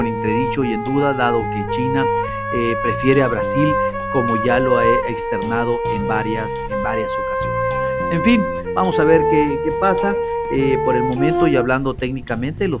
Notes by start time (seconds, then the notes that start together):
0.00 A#4
0.61 G#4
1.68 A#4
2.23 C#5
3.35 C5
3.91 C#5
4.47 C5
5.02 A#4
6.69 C5
8.64 A#4
8.91 A4
9.46 A#4
10.58 A4
11.14 F4